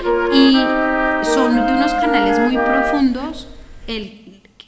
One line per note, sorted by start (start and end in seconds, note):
0.00 0.51 A#3
0.00 0.49 F4
0.00 0.29 A#4
0.00 0.52 C#5
0.30 0.52 G#4
0.49 1.24 C4
0.49 1.98 D#4
0.49 1.51 G4
0.49 1.51 D#5
1.24 1.49 A#3
1.51 2.03 G#3
1.51 2.01 C5
1.51 2.50 F5
2.00 2.50 A#3
2.00 2.50 D4
2.00 2.26 A#4
2.27 2.52 G#4
2.50 2.99 D#3
2.50 3.03 A#3
2.50 3.04 G4
2.50 2.99 D#5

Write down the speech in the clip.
y son de unos canales muy profundos, el,